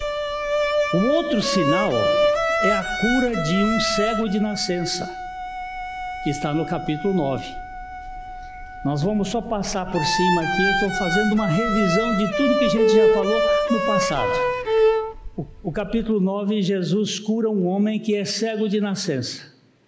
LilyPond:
\new Staff \with { instrumentName = "violin" } { \time 4/4 \tempo 4 = 127 d''2. cis''4 | d''4 e''4 fis''4 e''4~ | e''4 fis''2.~ | fis''1~ |
fis''1~ | fis''4 a''4 g''4 fis''4 | e''2 d''4 a'4 | d''4 cis''4 b'4 a'4 | }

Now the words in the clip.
O outro sinal é a cura de um cego de nascença que está no capítulo 9. Nós vamos só passar por cima aqui, eu estou fazendo uma revisão de tudo que a gente já falou no passado. O, o capítulo 9, Jesus cura um homem que é cego de nascença.